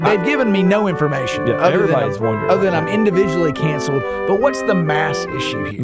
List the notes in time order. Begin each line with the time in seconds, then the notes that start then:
0.00 B3 D4 F#4 B4
0.20 A3
0.43 G3 G4
0.65 E4
0.87 F#3 F#4 A4 D5
1.11 C5
1.31 D3
1.73 G3 G4 B4
2.18 A3 E4 A4 C5
2.64 B3 D4 G4 D5
3.09 C4 E5
3.53 A3 F#4 D5
3.98 G3 B3 G4
4.39 C4 D#5
4.85 G3 B3 D5
5.07 F3
5.27 D#3 C4 C5
5.51 D3 D5